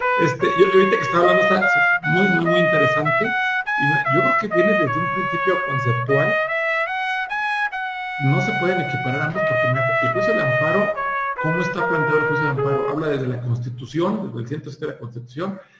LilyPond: \new Staff \with { instrumentName = "trumpet" } { \time 4/4 \tempo 4 = 148 b'4 cis''2 dis''4 | f''4 fis''4 dis''4. e''8 | fis''4 gis''4 e''4 dis''4 | cis''2. dis''4 |
e''4 fis''4 gis''4 fis''4~ | fis''2. dis''4 | e''4 dis''2 cis''4 | b'4 ais'2 gis'4 | }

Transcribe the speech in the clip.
Este, yo ahorita que estaba hablando está muy, muy, muy interesante yo creo que viene desde un principio conceptual. No se pueden equiparar ambos porque el juicio de amparo, ¿cómo está planteado el juicio de amparo? Habla desde la Constitución, desde el 107 de la Constitución,